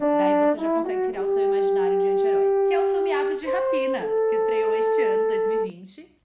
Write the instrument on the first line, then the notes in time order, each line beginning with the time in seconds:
horn
0.00 D4
0.57 E4
0.84 F#4
1.15 G4
3.44 C5
3.99 A4